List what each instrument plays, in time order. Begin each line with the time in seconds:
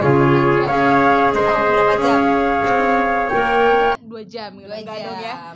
0.00 double bass C#3, clarinet F4, trumpet G#4, flute C#5
0.66 double bass C#4, clarinet G#4, trumpet C#5, flute F5
1.32 double bass G#3, trumpet C5, flute D#5
1.96 double bass C#4, trumpet C#5, flute F5
2.64 double bass C4
3.28 double bass A#3, clarinet A#4, flute G5